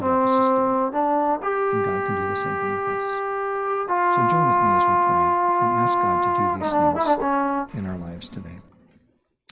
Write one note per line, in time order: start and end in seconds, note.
0.00 0.92 C4
0.92 1.39 D4
1.42 3.88 G4
3.88 6.59 F4
6.60 6.72 D#4
6.72 6.95 D4
6.95 7.06 E4
7.06 7.17 D4
7.20 7.68 C#4